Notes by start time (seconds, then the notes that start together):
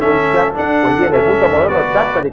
0.00 A3 C#4 A4 E5
0.54 D4 F#5
1.09 A3 C#4 E5
1.67 B3 F#4 B4 D5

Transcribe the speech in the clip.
lucha, pues bien, el mundo moderno trata de